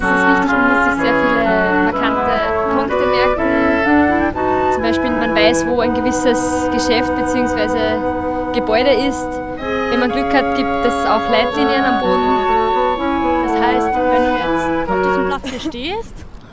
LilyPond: <<
  \new Staff \with { instrumentName = "flute" } { \time 4/4 \tempo 4 = 125 a'4 gis'4 cis''4 a'4 | b'4 cis''4 d''4 e''4 | fis''8. g''16 a''4 gis''2 | fis''1~ |
fis''1 | gis''4 f''2. | fis''4 a''2 gis''4 | fis''2 gis''4 cis''4 | }
  \new Staff \with { instrumentName = "oboe" } { \time 4/4 fis'4 f'4 gis'4 fis'4 | e'2 b'4 a'4~ | a'4 b'2.~ | b'1~ |
b'1 | dis''4 cis''2.~ | cis''1~ | cis''4 b'2 ais'4 | }
  \new Staff \with { instrumentName = "clarinet" } { \time 4/4 cis'2.~ cis'8 d'8 | cis'8 b8 a8 cis'8 fis'4 e'4 | d'8 e'8 fis'4 e'8 dis'8 e'4 | dis'1~ |
dis'1 | gis'1 | cis'4 fis'2 e'4~ | e'4 dis'4 e'4 fis'4 | }
  \new Staff \with { instrumentName = "bassoon" } { \time 4/4 fis4 cis4 e4 fis4 | gis4 a4 b4 cis'4 | d'4 dis'4 e'4 e4 | b1~ |
b1 | c'4 cis'2~ cis'8 b8 | a8 gis8 fis8 gis8 a8 b8 cis'8 b8 | a4 b4 e4 fis4 | }
>>